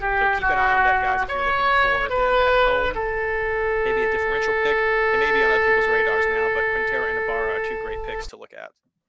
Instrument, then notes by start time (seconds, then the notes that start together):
oboe
0.00 G4
0.41 F#4
1.28 C#5
2.09 B4
2.94 A4